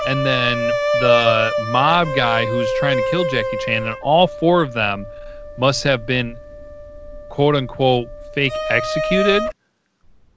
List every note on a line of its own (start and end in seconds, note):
0.00 2.00 D5
2.03 4.02 C5
4.02 8.48 D5
8.48 9.48 D#5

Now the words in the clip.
and then the mob guy who's trying to kill jackie chan and all four of them must have been quote unquote fake executed.